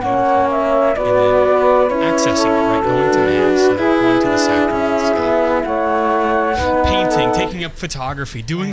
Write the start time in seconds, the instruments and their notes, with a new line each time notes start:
0.00 cello A#3, horn C#4, saxophone C#5, flute F#5
0.50 flute E5
0.95 cello B3, horn F#4, saxophone B4, flute D5
1.88 cello C#4, horn E4, flute C#5
2.35 saxophone A4
2.81 cello D4, horn F#4, flute B4
3.30 saxophone G#4
3.51 saxophone F#4
3.75 horn E4, cello E4, saxophone G#4
4.23 cello D4
4.70 cello C#4, flute E5
5.16 cello B3
5.63 cello A3, saxophone C#5, flute F#5
6.55 cello B3, horn D#4, saxophone B4
7.06 saxophone A4